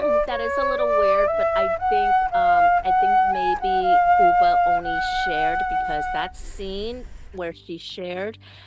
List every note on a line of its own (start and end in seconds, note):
0.00 0.25 D5
0.29 0.77 C#5
0.77 1.27 D5
1.27 1.78 E5
1.78 2.29 F#5
2.30 2.81 F5
2.82 3.32 F#5
3.32 3.57 G#5
3.60 3.81 F#5
3.81 4.81 F5
4.81 6.34 F#5